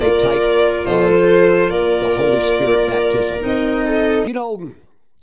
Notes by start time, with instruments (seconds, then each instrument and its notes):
0.00 tuba A#3, clarinet F4, viola A#4, violin D5
0.85 tuba F3, viola A4, violin C5
1.69 tuba A#3, viola A#4, violin D5
3.40 tuba C4, clarinet D#4, violin D#5
3.85 viola A4